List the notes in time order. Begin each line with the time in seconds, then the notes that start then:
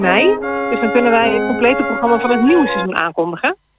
0.00 C4 D#4 G#4 D#5
0.39 C#4 F5
1.21 G#3 C4 F#5
1.62 C#4 F5
2.03 A#3 A#4 F#5
2.25 F#4
2.45 C#4 B4 G#5
2.67 F4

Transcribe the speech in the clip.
mei. Dus dan kunnen wij het complete programma van het nieuwe seizoen aankondigen.